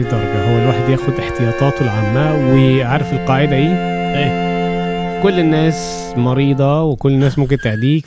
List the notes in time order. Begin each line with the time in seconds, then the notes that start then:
0.00 C#4 F4 G#4 F5
0.51 C4
0.97 A#3 C#5 G5
1.90 C4 E4 C5
2.87 F3 C4 A4 F5